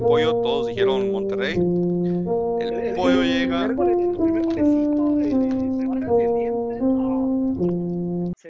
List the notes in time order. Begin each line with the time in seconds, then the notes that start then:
0.00 A#3
0.75 G3
1.54 F3
2.25 A#3
3.02 C4
3.77 F4
4.19 E4
4.57 D4
5.30 C4
6.07 A#3
6.79 C4
7.58 F3